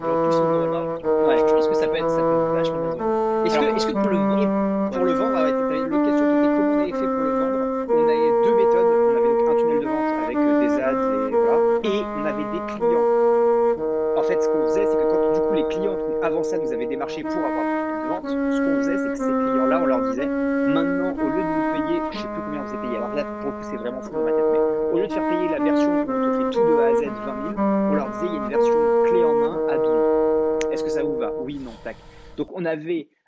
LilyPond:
\new Staff \with { instrumentName = "bassoon" } { \time 4/4 \tempo 4 = 61 e4 dis4 e4 a4 | g4 c'4 d'4 c'4 | ais2 dis'8 d'8 c'8 ais8 | gis4 ais4 dis2~ |
dis4. dis'4 cis'4 c'8~ | c'8 cis'4 dis'4 gis4.~ | gis8 dis4 dis'8 d'8 c'8 ais8 gis8 | g8 gis8 ais4 dis2 | }